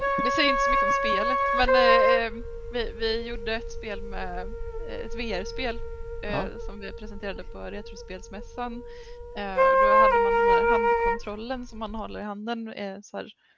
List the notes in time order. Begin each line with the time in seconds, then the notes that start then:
0.00 C#5
1.66 C5
2.20 A#4
9.56 C5
10.11 A#4